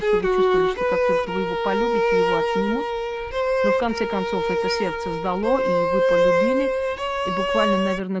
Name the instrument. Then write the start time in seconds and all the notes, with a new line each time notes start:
violin
0.00 G#4
0.23 F#4
0.76 B4
1.26 A#4
3.31 C5
3.89 A#4
5.42 C5
6.97 C#5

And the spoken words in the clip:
что вы чувствовали, что как только вы его полюбите, его отнимут– но в конце концов это сердце сдало, и вы полюбили. И буквально, наверное,